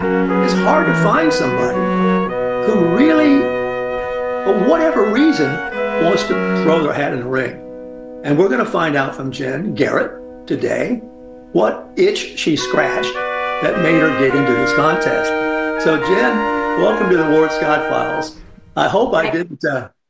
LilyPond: <<
  \new Staff \with { instrumentName = "trumpet" } { \time 4/4 \tempo 4 = 105 fis'8 gis'8 ais'4 b'4 cis''4 | dis''1~ | dis''8 e''8 fis''4 e''2 | fis''1~ |
fis''1~ | fis''2 b'4 d''4 | dis''4 f''4 g''4. gis''8 | ais''4. gis''8 g''2 | }
  \new Staff \with { instrumentName = "clarinet" } { \time 4/4 cis'4 fis'2.~ | fis'1~ | fis'2 b'4 ais'4 | b'1~ |
b'1~ | b'2 fis'4 b'4 | c''4 ais'2.~ | ais'1 | }
  \new Staff \with { instrumentName = "trombone" } { \time 4/4 ais8 b8 cis'4 b4. ais8 | b1~ | b4 cis'4 b4 cis'4 | dis'1~ |
dis'1~ | dis'2. fis'4 | g'4 f'4 dis'2 | f'2 dis'2 | }
  \new Staff \with { instrumentName = "cello" } { \time 4/4 fis4. e8 dis8 b,8 fis4 | b,2. b4~ | b4 ais4 gis4 fis4 | b1~ |
b1~ | b1 | c'4 d'4 dis'2 | d'2 dis'2 | }
>>